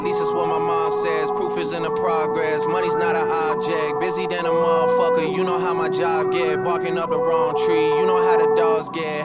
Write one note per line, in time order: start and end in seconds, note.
0.00 1.76 G#4
1.77 4.41 A4
4.41 5.25 B4
5.25 7.01 F#4
7.07 7.50 B4
7.50 8.80 A4